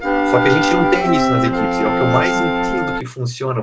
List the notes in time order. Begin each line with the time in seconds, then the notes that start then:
0.00 B3 D4 G4 F5
1.00 C4 E5
1.48 F3 F5
1.54 A4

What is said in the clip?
Só que a gente não tem isso nas equipes. É o que eu mais entendo que funciona.